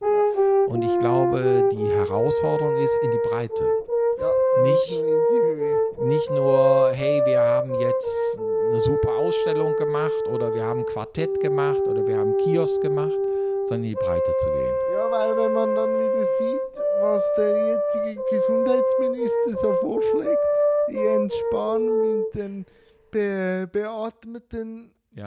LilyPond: \new Staff \with { instrumentName = "horn" } { \time 4/4 \tempo 4 = 86 gis'8 g'8 f'4 g'8 gis'8 ais'4~ | ais'4 a'8 ais'8 c''4 ais'4 | a'8 ais'8 c''4 d''4 c''8 ais'8 | a'1 |
g'1 | c''1 | d''2 c''4. ais'8 | c''8 a'8 d''4 c''8 ais'8 a'4 | }